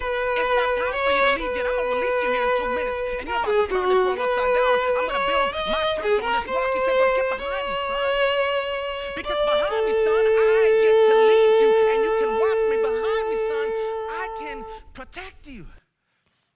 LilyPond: \new Staff \with { instrumentName = "violin" } { \time 4/4 \tempo 4 = 130 b'2 cis''4 b'4~ | b'2. ais'8 gis'8 | fis'4 b'2 cis''4 | dis''4 gis'8 ais'8 c''2 |
cis''1 | d''4 a'2.~ | a'1~ | a'1 | }